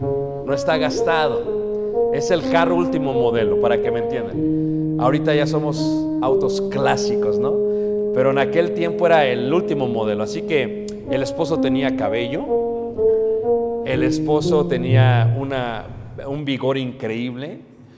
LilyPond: \new Staff \with { instrumentName = "tuba" } { \time 4/4 \tempo 4 = 125 cis4 cis'8 c'8 ais4 gis4 | ais4 c'4. ais8 gis4 | ais4 dis2. | dis'4 g4 gis2~ |
gis1~ | gis2. cis'4 | c'4 cis'4 ais4 a4 | ais4 dis4 f4 ais,4 | }